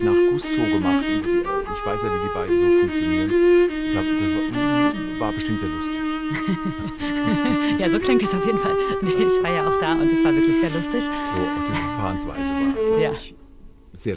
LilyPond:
\new Staff \with { instrumentName = "viola" } { \time 4/4 \tempo 4 = 146 f'4 dis'4 cis'8 dis'8 f'8 g'8 | gis'2 f'4 dis'4 | f'4 dis'2 d'4 | dis'1~ |
dis'4 d'2 e'8 fis'8 | g'2 fis'4 g'4 | e'2 d'2~ | d'2 cis'4 a4 | }